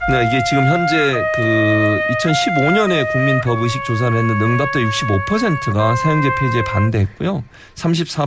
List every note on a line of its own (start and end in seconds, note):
0.00 1.12 F5
1.12 2.27 D#5
2.27 2.84 F5
2.85 3.43 D#5
3.46 5.76 C#5
5.78 6.93 C5